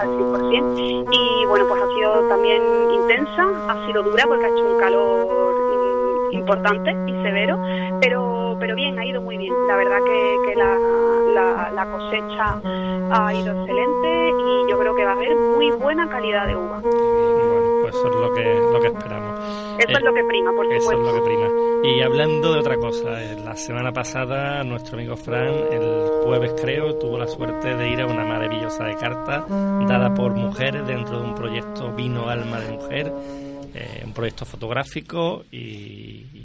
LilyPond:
\new Staff \with { instrumentName = "bassoon" } { \time 4/4 \tempo 4 = 57 b,4 b4 ais4 gis4 | ais4 b4 fis2~ | fis4 b4 ais4 gis4 | fis4 b4. ais8 gis4 |
ais4 b8 ais8 gis4 ais4~ | ais2 dis'2 | dis2 dis'2 | g4 gis2 cis4 | }